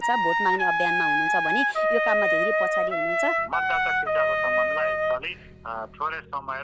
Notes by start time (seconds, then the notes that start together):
0.00 A#5
0.58 G#5
1.74 D#5
2.90 E5
3.52 F#5
4.05 D#5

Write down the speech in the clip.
छ भोट माग्ने अभियानमा हुनुहुन्छ भने यो काममा धेरै पछाडि हुनुहुन्छ। मतदाता शिक्षाको सम्बन्धमा यसपालि थोरै समय